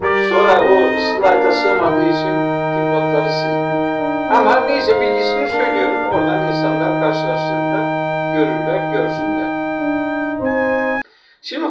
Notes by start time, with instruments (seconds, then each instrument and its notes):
0.00 tuba G3, trombone G4, horn A#4, trumpet D5
0.31 trombone F4, horn A4
0.58 tuba C4, trombone D#4, horn G4, trumpet D#5
0.93 horn A4
1.20 tuba A#3, trombone D4, horn A#4, trumpet F5
1.80 tuba D#3, trombone D#4, trumpet G5
3.69 tuba D#4
3.98 tuba D4
4.27 tuba C4, horn C5
4.56 tuba A#3
4.88 tuba G#3, trumpet F5
5.49 tuba A#3, trombone D4, horn A#4
6.11 tuba D#3, trombone D#4, trumpet G5
9.18 tuba D#4
9.78 tuba D4
10.38 tuba C4, horn C5, trumpet G#5